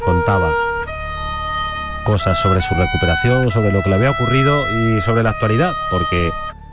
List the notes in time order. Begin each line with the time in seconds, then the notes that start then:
0.00 A#4
0.86 D#5
2.18 E5
2.58 F#5
3.49 E5
5.24 D#5